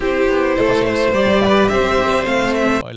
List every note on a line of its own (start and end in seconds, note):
0.00 0.27 C4
0.00 1.13 E4
0.00 0.56 G4
0.00 1.13 C5
0.28 0.56 B3
0.58 1.13 A3
0.58 0.85 A4
0.85 1.42 C5
1.13 1.69 G3
1.13 2.25 G4
1.13 1.67 D5
1.42 1.71 B4
1.67 2.25 C4
1.67 2.81 C5
1.67 2.24 E5
2.25 2.81 A3
2.25 2.81 C4
2.25 2.54 F5
2.54 2.81 E5